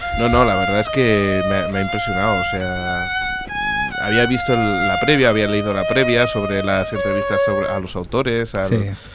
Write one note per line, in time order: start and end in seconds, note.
0.00 0.85 F5
0.85 1.72 D#5
1.72 2.59 F5
2.60 3.47 F#5
3.49 3.91 G#5
3.91 4.32 F#5
4.32 5.19 F5
5.22 6.94 D#5
6.94 7.81 C#5